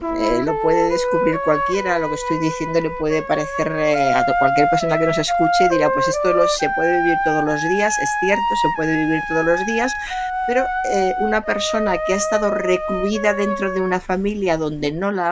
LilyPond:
\new Staff \with { instrumentName = "flute" } { \time 4/4 \tempo 4 = 137 e'4 a'4 b'4 cis''4 | b'2. cis''4~ | cis''4 f''2 e''4 | f''4 c''4 d''4 g''4~ |
g''4 gis''2 ais''4 | gis''2. fis''4~ | fis''2 dis''2~ | dis''2 cis''2 | }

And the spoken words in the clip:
eh, lo puede descubrir cualquiera, lo que estoy diciendo le puede parecer eh, a cualquier persona que nos escuche, dirá, pues esto se puede vivir todos los días, es cierto, se puede vivir todos los días, pero eh, una persona que ha estado recluida dentro de una familia donde no la